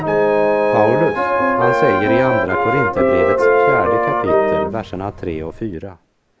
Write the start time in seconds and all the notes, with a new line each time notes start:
0.00 G#3 D#4 C5 G#5
1.14 C#4 F4 C#5
1.38 C4
1.59 A#3 G5
2.03 C4 E4 C5
2.26 C#4
2.48 F4 G#4 F5
2.72 A#4
2.92 C4 G4 C5 E5
3.16 A#3
3.37 A3 F4 F5
3.82 A#3 A#4 D5
4.25 G3 D#4 D#5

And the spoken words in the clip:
Paulus, han säger i Andra Korinthierbrevets fjärde kapitel, verserna 3 och 4.